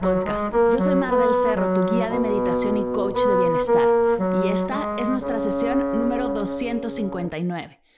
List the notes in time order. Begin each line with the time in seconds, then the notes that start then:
0.01 F#3
0.24 G#3
0.51 A#3
0.78 F#3
1.08 B3
1.55 F#3
2.08 B2
3.13 B3
3.66 A#3
4.18 F#3
4.69 G#3
5.19 C#3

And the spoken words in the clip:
Podcast. Yo soy Mar del Cerro, tu guía de meditación y coach de bienestar, y esta es nuestra sesión número 259,